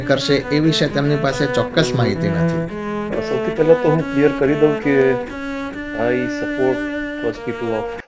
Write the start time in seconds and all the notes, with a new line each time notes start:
0.00 D4
0.20 C#4
0.42 B3
0.65 A3
0.89 G#3
1.05 A3
1.31 B3
1.71 B2
2.14 E3
2.69 G#3
3.14 A3
3.56 B3
3.99 C#4
4.45 A3
4.82 B3
5.30 C#4
5.74 D4
7.34 A#3